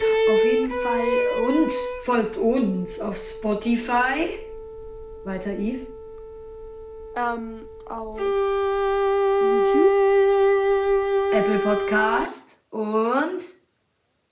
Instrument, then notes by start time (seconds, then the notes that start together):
violin
0.00 A4
0.69 B4
2.05 A4
8.18 G4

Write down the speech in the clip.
Auf jeden Fall. Und folgt uns auf Spotify. Weiter, Eve. Ähm, auf YouTube. Apple Podcast und